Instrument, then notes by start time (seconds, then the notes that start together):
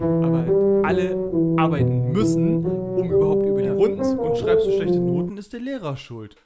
tuba
0.00 E3
0.46 G3
0.87 F#3
1.32 E3
1.77 B2
2.19 E3
2.64 F#3
3.09 G3
3.98 C4
4.18 A#3
4.41 A3
4.64 G3
4.84 F3